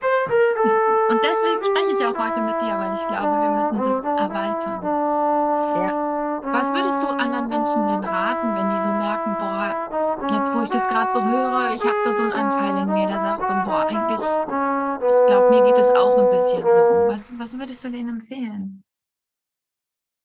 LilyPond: \new Staff \with { instrumentName = "trombone" } { \time 4/4 \tempo 4 = 112 c''8 ais'8 a'2 g'4 | e'2 d'4 c'8 d'8 | e'4 d'2. | cis'2 d'4 e'4~ |
e'2~ e'8 dis'8 cis'4 | fis'2 gis'4 cis'4 | dis'8 e'8 fis'8 dis'8 e'8 dis'8 cis'4 | b2. ais4 | }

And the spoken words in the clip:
Und deswegen spreche ich auch heute mit dir, weil ich glaube, wir müssen das erweitern. Ja. Was würdest du anderen Menschen denn raten, wenn die so merken, boah, jetzt wo ich das gerade so höre, ich habe da so einen Anteil in mir, der sagt so, boah, eigentlich, ich glaube, mir geht es auch ein bisschen so. Was, was würdest du denen empfehlen?